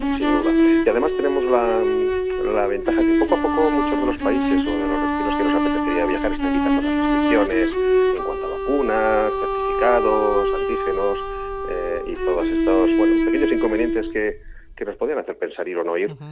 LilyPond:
\new Staff \with { instrumentName = "viola" } { \time 4/4 \tempo 4 = 136 cis'8 d'8 e'4 fis'2~ | fis'2~ fis'8 e'4 d'8~ | d'4. cis'4 d'4.~ | d'2~ d'8 cis'4 d'8~ |
d'4 e'8 fis'4 g'4.~ | g'1~ | g'2.~ g'8 fis'8 | e'1 | }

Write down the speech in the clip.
sin duda. Y además tenemos la, la ventaja que poco a poco muchos de los países o de los destinos que nos apetecería viajar están quitando las restricciones en cuanto a vacunas, certificados, antígenos eh, y todos estos, bueno, pequeños inconvenientes que, que nos podían hacer pensar ir o no ir.